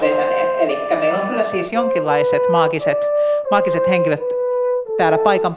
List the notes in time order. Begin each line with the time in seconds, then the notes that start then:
0.00 C5
0.68 D5
1.74 C5
2.05 B4
2.79 D5
3.44 C5
4.16 B4
4.85 A4